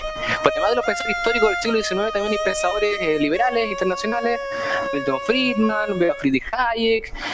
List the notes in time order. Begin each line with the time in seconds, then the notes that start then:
0.00 D#5
0.83 F5
1.64 D#5
3.34 C#5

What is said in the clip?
Pero además de los pensadores históricos del siglo XIX, también hay pensadores eh, liberales, internacionales, Milton Milton Friedman, veo a Friedrich Hayek